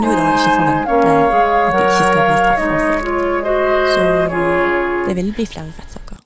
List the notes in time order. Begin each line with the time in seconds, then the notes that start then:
0.00 G#3 D#4 C5 G#5
0.85 A#3 C#4 C#5 F5
1.28 G#3 G#4
1.70 F#3 A#4 F#5
2.14 F5
2.56 G#3 D#4 D#5
3.01 F4 C#5
3.43 F#4 C5 D#5
4.27 C#3 F4 G#4 C#5